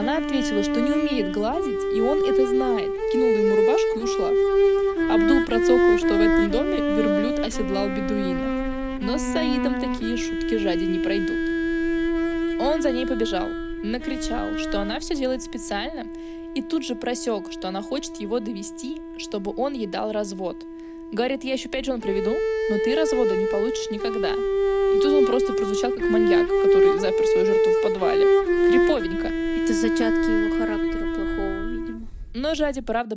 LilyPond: \new Staff \with { instrumentName = "viola" } { \time 4/4 \tempo 4 = 60 d'4. g'4. a'4 | g'4 e'8 f'8 e'8 d'4 c'8~ | c'4 b4 e'2~ | e'2 dis'4 e'4~ |
e'1~ | e'2 a'2 | g'2 f'8 g'8 a'4 | g'8 f'8 e'2. | }